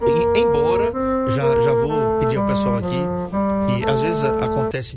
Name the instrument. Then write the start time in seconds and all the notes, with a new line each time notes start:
bassoon
0.00 A#3
0.92 C4
1.40 A#3
1.87 A3
2.34 G3
2.80 F3
3.31 G3
3.79 A3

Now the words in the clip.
em, embora, já, já vou pedir ao pessoal aqui que às vezes acontece